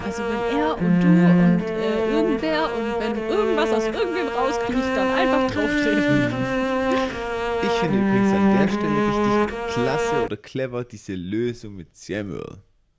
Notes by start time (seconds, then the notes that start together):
0.00 A#3
0.80 F3
1.60 A3
2.39 A#3
3.15 A3
3.93 A#3
4.72 C4
5.54 D4
6.30 C4
7.11 A#3
7.88 G3
8.69 G#3
9.49 A#3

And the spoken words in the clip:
Also, wenn er und du und äh, irgendwer und wenn irgendwas aus irgendwem rauskriecht, dann einfach drauftreten. Mhm. Ich finde übrigens an der Stelle richtig klasse oder clever diese Lösung mit Samuel.